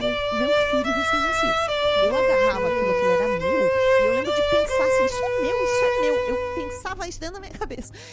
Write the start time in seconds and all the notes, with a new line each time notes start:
0.00 D5
0.84 E5
1.68 D5
2.11 C5
2.54 B4
3.39 C5
4.24 D5
4.68 C5
5.10 B4